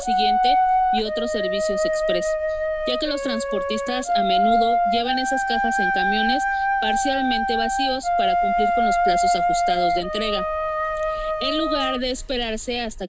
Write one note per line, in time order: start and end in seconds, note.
0.00 1.00 F#5
1.04 3.03 D#5
3.03 4.03 C#5
4.03 5.01 F5
5.01 8.01 G5
8.01 10.01 F5
10.01 12.01 D#5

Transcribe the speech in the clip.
siguiente y otros servicios express ya que los transportistas a menudo llevan esas cajas en camiones parcialmente vacíos para cumplir con los plazos ajustados de entrega. En lugar de esperarse hasta